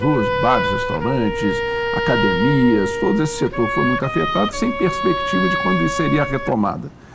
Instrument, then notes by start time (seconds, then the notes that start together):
oboe
0.00 B4
1.00 A#4
3.52 C#5
4.02 D#5
4.52 C#5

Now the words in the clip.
ruas, bares, restaurantes, academias, todo esse setor foi muito afetado, sem perspectiva de quando seria a retomada.